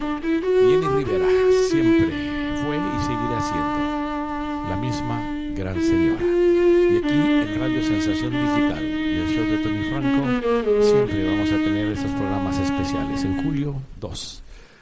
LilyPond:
\new Staff \with { instrumentName = "viola" } { \time 4/4 \tempo 4 = 141 d'8 e'8 fis'4 g'8 fis'4. | e'4 d'2.~ | d'1~ | d'4. e'4 f'4.~ |
f'8 d'4 dis'2 d'8~ | d'8 dis'2. cis'8 | b8 ais8 gis4 dis'2 | cis'1 | }